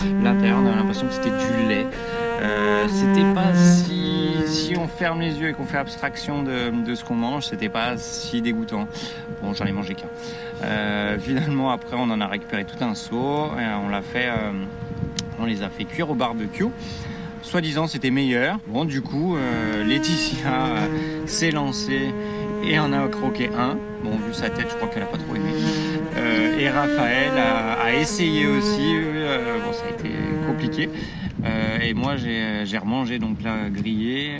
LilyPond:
\new Staff \with { instrumentName = "cello" } { \time 4/4 \tempo 4 = 62 g4 c'4 ais8 gis8 g8 f8 | dis4 ais2.~ | ais1~ | ais1~ |
ais1 | dis'4 dis4 gis2~ | gis4 ais4 dis4 dis'8 d'8 | c'8 ais8 gis4 ais4 dis4 | }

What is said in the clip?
l'intérieur on avait l'impression que c'était du lait. Euh, c'était pas si si on ferme les yeux et qu'on fait abstraction de, ce qu'on mange, c'était pas si dégoûtant. Bon j'en ai mangé qu'un. Euh, finalement après on en a récupéré tout un seau et on l'a fait, on les a fait cuire au barbecue. Soi-disant c'était meilleur. Bon du coup Laetitia s'est lancée et en a croqué un. Bon, vu sa tête, je crois qu'elle a pas trop aimé. Euh, et Raphaël a, a essayé aussi. Euh, bon, ça a été compliqué. Euh, et moi, j'ai remangé donc là grillé.